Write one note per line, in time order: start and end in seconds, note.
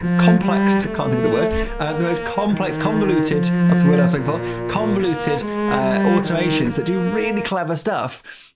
0.02 0.41 F3
0.41 0.83 G3
0.85 1.66 A3
1.66 2.49 A#3
2.51 3.31 D#3
3.31 4.14 F3
4.16 5.00 A#2
5.01 5.40 A#3
5.40 5.81 G#3
5.81 6.23 G3
6.23 6.64 D#3
6.68 7.49 A#3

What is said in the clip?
complex, can't think of the word, uh, the most complex, convoluted, that's the word I was looking for, convoluted uh, automations that do really clever stuff.